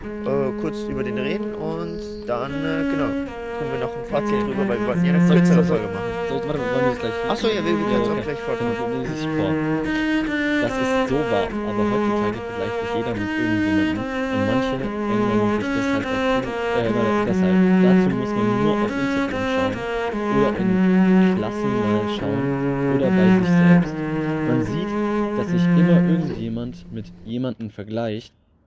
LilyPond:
\new Staff \with { instrumentName = "cello" } { \time 4/4 \tempo 4 = 73 gis2. cis'4 | ais4 gis8 g16 gis16 f4 ais4 | b8 ais8 gis4 ais4 dis4 | dis'8 d'8 c'8 ais8 gis4 ais4 |
dis'4 c'4 gis4 cis'8 c'8 | ais8 gis8 fis4 gis4 cis'8 c'8 | ais8 gis8 fis4 gis4 cis4 | fis8 f8 dis4 gis4 f4 | }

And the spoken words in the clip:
äh, kurz über den reden und dann, äh, genau, tun wir noch ein Fazit Okay. drüber, weil wir wollten ja eine Soll- kürzere soll- soll- Folge machen. Soll ich, warte, wollen wir das gleich hier? Ach so, ja, wir- wir können es auch okay. gleich fortfahren. Dann lese ich vor. Das ist so wahr, aber heutzutage vergleicht sich jeder mit irgendjemanden und manche ändern sich deshalb dazu, äh, warte, deshalb. Dazu muss man nur auf Instagram schauen oder in Klassen mal schauen oder bei sich selbst. Man sieht, dass sich immer irgendjemand mit jemandem vergleicht,